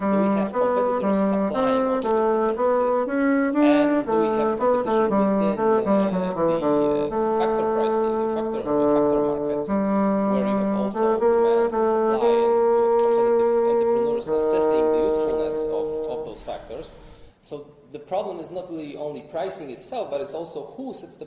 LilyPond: \new Staff \with { instrumentName = "bassoon" } { \time 4/4 \tempo 4 = 118 g4 b4 g4 c'4 | a4 b4 cis'4 d'4 | a4 b8 a8 g4 a8 g8 | fis8 e8 d4 a2~ |
a4 d2 g4~ | g4. a8 ais4 a4 | ais1 | dis1 | }